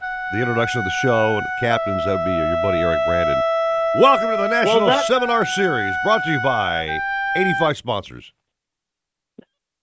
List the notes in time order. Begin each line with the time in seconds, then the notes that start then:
0.00 F#5
1.69 E5
5.12 F#5
6.86 G5